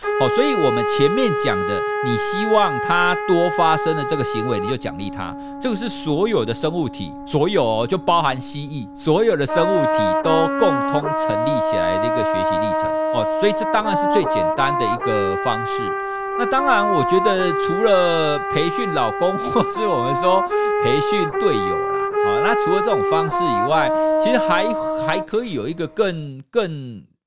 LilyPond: \new Staff \with { instrumentName = "trombone" } { \time 4/4 \tempo 4 = 76 gis'1~ | gis'2 cis'2~ | cis'1 | dis'4 cis'4 dis'2~ |
dis'4. d'8 dis'8 f'8 g'4~ | g'4 f'4 g'2~ | g'4 f'4 gis'4 g'4 | gis'4 g'8 f'8 dis'2 | }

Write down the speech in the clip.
好，所以我们前面讲的，你希望他多发生的这个行为，你就奖励他。这个是所有的生物体，所有哦，就包含蜥蜴，所有的生物体都共通成立起来的一个学习历程哦。所以这当然是最简单的一个方式。那当然，我觉得除了培训老公，或是我们说培训队友啦，好，那除了这种方式以外，其实还还可以有一个更更